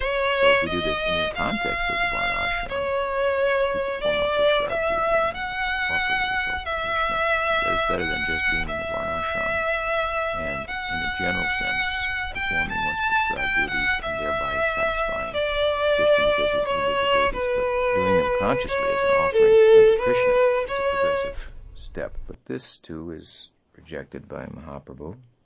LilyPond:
\new Staff \with { instrumentName = "violin" } { \time 4/4 \tempo 4 = 90 cis''4 dis''4 f''2 | cis''2 d''4 e''4 | fis''2 e''2 | fis''4 e''2. |
fis''2~ fis''8 g''8 a''4 | g''8 fis''8 e''2 d''4~ | d''4 cis''4 b'2 | cis''4 a'4 b'4 cis''4 | }